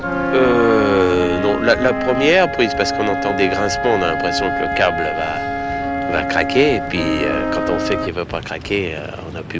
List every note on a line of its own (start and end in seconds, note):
0.00 0.58 F3
0.00 1.76 C#4
0.00 1.15 F4
0.00 1.14 C#5
0.58 1.16 C#3
1.14 2.31 G#3
1.14 8.10 G#4
1.14 2.30 D#5
1.77 2.32 C4
2.32 5.77 C#3
2.32 6.92 C#4
2.32 6.93 F5
5.77 6.92 C#4
6.92 8.07 C4
6.92 8.07 D#4
6.92 8.09 D#5